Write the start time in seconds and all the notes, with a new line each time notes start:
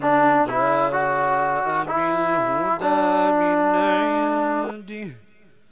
0.02 D4
0.48 E4
0.92 F#4
1.87 E4
2.81 D4